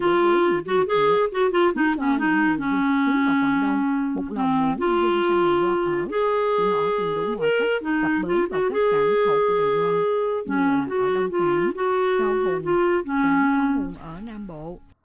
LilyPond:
\new Staff \with { instrumentName = "clarinet" } { \time 4/4 \tempo 4 = 138 f'4. fis'8 gis'4 fis'8 f'8 | dis'8 cis'8 dis'4 cis'2~ | cis'2 c'4 f'4~ | f'2 gis'2~ |
gis'4 ais'4 dis'4 f'8 fis'8 | gis'1 | cis'4 fis'4 f'4 fis'4~ | fis'4 f'4 cis'2 | }